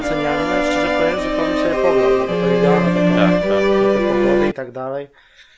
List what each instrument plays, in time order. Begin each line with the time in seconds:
0.00 cello B3, viola D4, violin D5 F5
1.15 cello C4, viola D#4, violin D#5
1.71 viola G4, violin C5
2.27 cello F3, viola G#4, violin D5
2.84 viola D4
3.41 cello G3, viola G4, violin B4
3.97 viola F4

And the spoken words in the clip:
oceniany. No i szczerze powiem, że to bym sobie pograł, no bo to idealna taka Tak, tak. na te pogody i tak dalej.